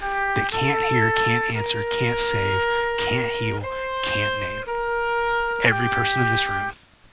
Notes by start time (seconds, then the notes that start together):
0.00 G4
0.51 A4
1.53 A#4
3.62 C5
4.66 A#4
5.69 G4